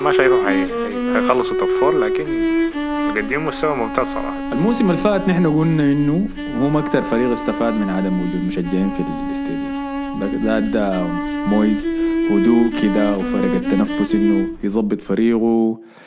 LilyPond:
\new Staff \with { instrumentName = "viola" } { \time 4/4 \tempo 4 = 132 fis'4 cis'8 ais8 b4 fis'4~ | fis'4 e'4 d'4 cis'4~ | cis'1~ | cis'2 d'2~ |
d'2. cis'4~ | cis'1 | d'2 e'2 | d'4 b4 cis'8 d'8 e'4 | }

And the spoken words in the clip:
ما شايفهم حي... حي... حيخلصوا top four لكن مقدمين مستوى ممتاز صراحة الموسم اللي فات نحن قلنا إنه هم أكثر فريق استفاد من عدم وجود مشجعين في ال stadium. ده ده ادى مويز هدوء كده وفرق التنفس إنه يظبط فريقه